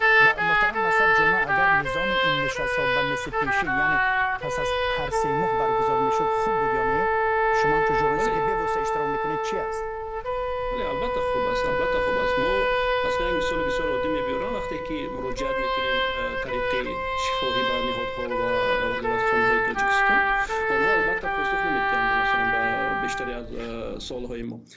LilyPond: \new Staff \with { instrumentName = "oboe" } { \time 4/4 \tempo 4 = 82 a'8 gis'8 a'4 g'8 c''4 b'8~ | b'8 a'16 g'16 fis'4 b'4 a'4~ | a'1~ | a'2 b'2~ |
b'1~ | b'4 c''4. b'8 c''4~ | c''4 b'4 a'4 g'4 | a'4 g'2. | }